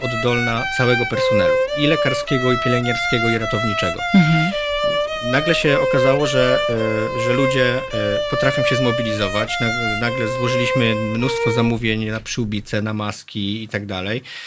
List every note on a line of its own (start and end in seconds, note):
0.00 0.27 E5
0.27 0.55 F#5
0.56 1.12 G5
1.12 1.67 C5
1.67 2.24 D5
2.26 2.82 E5
2.82 3.39 F5
3.40 3.96 E5
3.97 4.51 F5
4.51 5.07 D5
5.07 5.63 D#5
5.65 6.19 C5
6.19 6.75 D5
6.77 7.90 C5
7.90 9.17 D5
9.18 9.46 D#5
9.46 10.03 F5
10.04 11.18 C5
11.19 11.75 A#4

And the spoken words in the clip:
oddolna całego personelu. I lekarskiego, i pielęgniarskiego, i ratowniczego. Mhm nagle się okazało, że, e, że ludzie e, potrafią się zmobilizować. Nagle złożyliśmy mnóstwo zamówień na przyłbice, na maski i tak dalej.